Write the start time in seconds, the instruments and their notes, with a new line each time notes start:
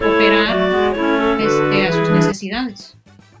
0.00 cello A3, clarinet E4 A4 C#5
0.46 cello F#3, clarinet A3 F#4 D5
0.70 cello G#3, clarinet B3
0.91 cello A3, clarinet E4 C#5
0.99 clarinet C#4
1.17 clarinet A4
1.39 cello D3, clarinet F#4 B4
1.85 cello E3, clarinet E4 G#4
2.08 clarinet D4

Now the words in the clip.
cooperar este, a sus necesidades.